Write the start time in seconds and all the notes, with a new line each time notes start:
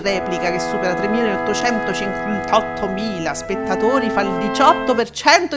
0.00 E3 B3 G#4 E5
3.47 A3 C4 A4
4.24 C5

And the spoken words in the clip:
replica che supera 3.858.000 spettatori, fa il 18%